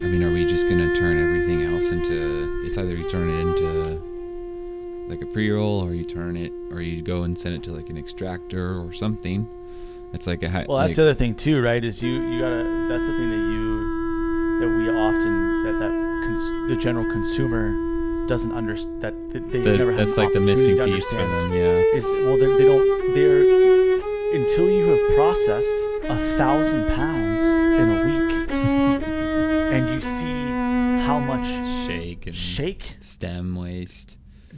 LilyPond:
\new Staff \with { instrumentName = "viola" } { \time 4/4 \tempo 4 = 60 f'2. g'4 | f'1~ | f'1 | e'1~ |
e'2.~ e'8 fis'8 | g'4 b'8 a'8 g'4 fis'4 | gis'2 dis'4 e'4~ | e'8 cis'8 dis'4 b2 | }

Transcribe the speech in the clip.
I mean, are we just going to turn everything else into? It's either you turn it into like a pre-roll, or you turn it, or you go and send it to like an extractor or something. It's like a hi- Well, that's like- the other thing too, right? Is you you gotta. That's the thing that you that we often that that cons- the general consumer doesn't understand that th- they've The- never had that's like the missing piece for them. Yeah. is well they're, don't they're until you have processed a thousand pounds in a week and you see how much Shake and shake stem waste.